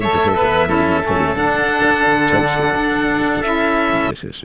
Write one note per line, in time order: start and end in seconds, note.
0.00 0.35 A3
0.00 0.66 A4
0.00 0.30 C#5
0.00 1.35 E5
0.35 0.69 B3
0.35 0.68 B4
0.66 1.03 C#4
0.66 1.00 E4
0.66 4.11 A4
1.02 1.35 A3
1.02 1.36 C#4
1.35 2.04 D4
1.35 3.44 D4
1.35 3.42 F#5
2.06 2.75 D3
2.75 3.44 D4
3.42 4.11 C#4
3.42 4.11 E4
3.42 4.11 E5